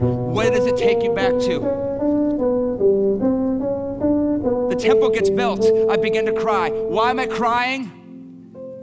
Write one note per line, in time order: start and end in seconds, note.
0.00 0.40 B2
0.40 0.80 B3
0.80 1.19 A#3
1.19 1.59 B3
1.62 1.98 C#4
1.98 2.38 D4
2.38 2.78 B3
2.78 3.18 G3
3.20 3.59 C4
3.59 3.99 C#4
4.00 4.40 D4
4.43 4.82 B3
4.82 5.19 A3
5.19 5.57 G3
5.57 7.57 A3